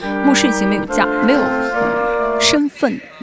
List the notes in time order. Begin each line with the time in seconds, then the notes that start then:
0.00 G3 D4 G4 A#4
0.41 D#4
0.86 A3 D4 F4 C5
1.30 C4
1.68 A#3 D5
2.16 A3